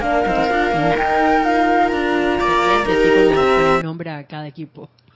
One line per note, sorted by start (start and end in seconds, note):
0.00 0.24 A#3
0.00 0.25 D4
0.00 2.38 A#4
0.00 0.96 F5
0.25 0.50 C4
0.25 0.48 D#4
0.49 0.71 D4
0.49 0.73 F4
0.71 0.95 A#3
0.71 0.94 D4
0.94 1.42 D#4
0.94 1.92 D#4
0.94 1.44 G5
1.44 2.87 F4
1.44 1.88 F5
1.88 2.39 D4
1.88 3.78 A#5
2.39 2.85 A#3
2.39 2.85 D5
2.85 3.33 D#4
2.85 3.82 G4
2.85 3.33 A#4
3.36 3.82 C4
3.36 3.82 E5